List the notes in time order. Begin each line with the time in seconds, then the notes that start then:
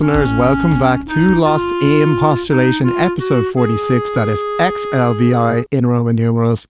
0.00 C#4
1.06 D#4
1.42 F4
2.48 D#4
2.82 F4
3.17 F#4
3.54 G#4